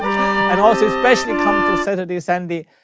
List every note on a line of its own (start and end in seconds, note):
0.00 0.62 G3
0.00 1.26 G4
0.00 0.62 D5
0.00 0.62 A#5
0.62 1.24 C4
0.62 1.27 D#5
0.62 1.86 A5
1.26 1.86 D4
1.26 1.86 F4
1.26 1.86 D5